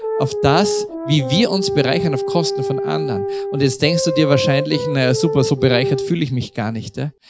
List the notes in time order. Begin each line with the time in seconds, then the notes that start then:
0.00 A4
0.28 G#4
0.89 E4
1.17 C4
1.44 G4
3.82 C5
4.69 B4
4.99 A4
5.56 G4